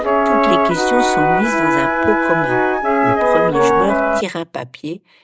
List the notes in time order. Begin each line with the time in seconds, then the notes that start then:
0.00 C#4 G#4 C#5 E5
0.69 D#4 F#4 B4 F#5
1.40 E4 G#5
2.45 D#4 F#4
2.81 C#4 G#4 E5
3.16 B3 D#5
3.50 A#3 C#4 C#5 F#5
3.85 G#3 B4 E5